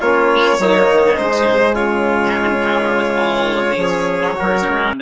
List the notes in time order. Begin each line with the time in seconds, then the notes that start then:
0.00 A#3 C#4 F4 C#5
0.58 F#3 A#3 D#4
0.92 D#3
1.16 G#3 C5
1.47 G#2
1.73 C#3 F4 C#5
3.76 F3 C#4 G#4
4.34 F#3 F#4 A#4
4.68 G#3